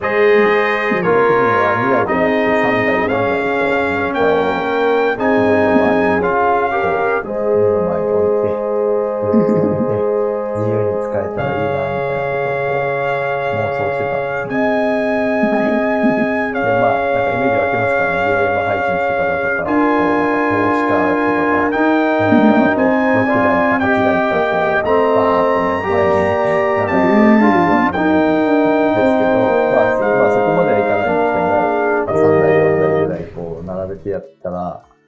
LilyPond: <<
  \new Staff \with { instrumentName = "trumpet" } { \time 4/4 \tempo 4 = 58 dis''4 cis''4 dis''4 f''4 | g''4 gis''4 f''4 dis''4~ | dis''2. f''4~ | f''2 gis''2 |
f''2. gis''4~ | gis''4 g''4 gis''4 g''4 | ais''2 a''4 g''4~ | g''4 f''2 dis''4 | }
  \new Staff \with { instrumentName = "horn" } { \time 4/4 c''4 ais'4 gis'2 | ais'4 gis'4. ais'8 c''4~ | c''2. cis''4~ | cis''2 dis''2 |
cis''2. ais'4~ | ais'2 c''8 d''8 dis''4~ | dis''4 d''4 dis''8 f''8 ais'4 | c''2 ais'8 gis'8 g'4 | }
  \new Staff \with { instrumentName = "trombone" } { \time 4/4 gis'4 f'4 dis'4 cis'4~ | cis'4 dis'4 f'8 g'8 gis'4~ | gis'1~ | gis'1~ |
gis'2. f'4~ | f'4 dis'4. f'8 g'4 | c'4 g'4. f'8 dis'4~ | dis'2 d'4 ais4 | }
  \new Staff \with { instrumentName = "tuba" } { \time 4/4 gis4 ais4 c'4 cis'4 | ais4 c'4 cis'4 gis4~ | gis2. cis4~ | cis2 c'2 |
cis'2. d'4~ | d'4 dis'8 d'8 c'4. ais8 | a4 ais4 c'8 d'8 dis'8 d'8 | c'8 ais8 gis4 ais4 dis4 | }
>>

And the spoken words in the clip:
はい。うんその時には2台じゃなくて3台、4台とモニターを 自分の周りに、こう、目の前に置いて、それをつなげて、自由に使えたらいいな、みたいなことをこう、妄想してたんですね。はい。で、まあ、なんかイメージ湧きますかね。ゲーム配信する方とか、こう、なんか投資家とかが、モニターを6台か8台か、こう、バーっと目の前に 並べてやってるようなイメージですけど、まあ、そまあ、そこまではいかないにしても、まあ、3台、4台ぐらいこう、並べてやったら、